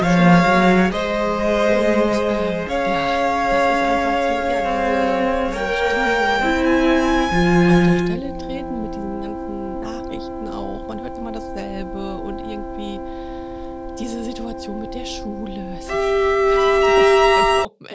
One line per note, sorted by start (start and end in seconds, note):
0.00 0.44 F3
0.00 5.53 G#4
0.00 0.91 C#5
0.00 0.90 F5
0.46 0.90 F#3
0.90 2.66 G#3
0.90 2.68 C5
0.90 2.67 D#5
2.67 4.64 C#4
2.67 6.42 C#5
2.67 5.53 F5
4.64 5.52 C4
5.52 6.40 A#3
5.52 6.41 A#4
5.52 6.63 G5
6.40 7.28 C4
6.40 7.31 E4
6.40 15.88 C5
6.63 8.16 G#5
7.30 8.16 F3
7.30 8.18 F4
8.16 17.64 C4
8.16 15.89 E4
8.16 16.54 G5
15.88 17.65 G4
15.88 17.65 E5
16.55 16.77 B5
16.81 17.65 A#5